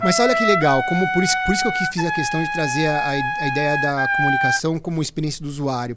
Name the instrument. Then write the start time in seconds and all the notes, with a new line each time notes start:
trumpet
0.00 E5
0.61 F#5
1.97 G#5
3.96 G5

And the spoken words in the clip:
Mas olha que legal, como por isso, por isso que eu quis- fiz a questão de trazer a, a ideia da comunicação como experiência do usuário.